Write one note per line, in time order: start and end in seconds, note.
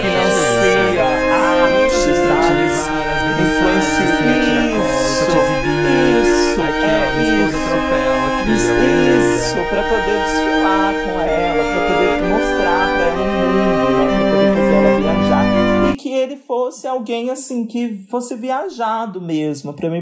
0.00 0.47 C4
0.00 0.95 A#4
0.00 0.95 D5
0.00 0.95 G5
0.47 0.94 A#3
0.95 1.89 C4
0.95 1.88 D#4
0.95 2.35 C5
0.95 1.42 G#5
1.42 1.89 G5
1.89 2.83 D4
1.89 2.84 F4
1.89 2.83 F5
2.35 4.69 A#4
2.83 3.77 D#4
2.83 5.62 D#4
2.83 4.70 G5
3.77 4.69 D4
4.69 5.63 C4
4.69 5.64 C5
4.69 6.57 G#5
5.62 6.55 D4
5.62 6.56 F4
5.62 7.51 A#4
6.55 7.49 D#4
6.55 8.46 D#4
6.55 7.52 G5
7.52 8.46 C4
7.52 8.45 C5
7.52 9.40 G#5
8.45 9.39 D4
8.45 9.40 F4
8.45 11.71 A#4
9.39 11.26 D#4
9.39 11.28 D#4
9.39 11.27 G5
11.27 12.19 A#3
11.27 13.12 D4
11.27 12.21 F5
11.71 12.18 G#4
12.19 13.13 B3
12.19 15.47 G4
12.19 13.15 G5
13.12 14.99 C4
13.12 14.08 C4
13.12 14.07 D#5
14.07 15.03 G3
14.07 14.54 D5
14.54 15.01 C5
15.01 15.95 G2
15.01 15.95 B3
15.01 15.94 D5
15.53 15.95 F4